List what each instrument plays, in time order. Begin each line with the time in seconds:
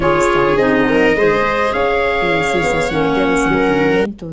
0.00 tuba C#4, clarinet F4, viola G#4, trumpet C#5
0.56 tuba C4, clarinet D#4, trumpet D#5
0.89 viola A#4
1.15 tuba G#3, clarinet G#4, viola C5
1.73 tuba C#4, viola C#5, trumpet F5
2.63 tuba B3
2.89 tuba A#3, clarinet C#4, trumpet F#5
3.48 tuba F#3, viola A#4